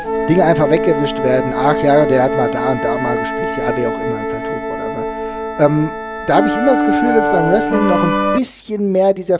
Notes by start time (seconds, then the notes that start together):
0.00 A3 C#4 A4 E5
6.32 D4 F#5
7.01 D3
7.68 G3 B4 D5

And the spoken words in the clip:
Dinge einfach weggewischt werden, ach ja, der hat mal da und da mal gespielt, ja, wer auch immer, ist halt tot, whatever. Ähm, da habe ich immer das Gefühl, dass beim Wrestling noch ein bisschen mehr dieser